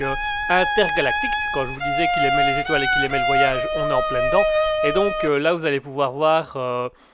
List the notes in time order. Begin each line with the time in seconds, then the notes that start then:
0.00 G#5
1.80 F5
2.64 F#5
3.10 F5
3.52 D#5